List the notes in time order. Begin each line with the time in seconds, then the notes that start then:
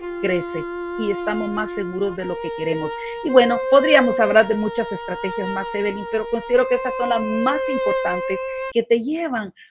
0.00 F4
2.19 A#4
3.28 C5
4.37 A#4
6.54 C5